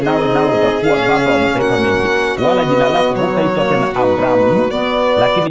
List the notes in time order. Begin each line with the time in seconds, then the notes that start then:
0.00 C4 D#4 G#4 D#5
0.82 C#4 F5
1.57 A#3 F#4 F#5
2.37 B3 D#5
3.14 F#3 C#5
3.54 A#3
3.92 B2 D#4 B4
4.69 B3 D5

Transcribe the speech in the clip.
nawe nawe utakuwa baba wa mataifa mengi. Wala jina lako hutaitwa tena abramu lakini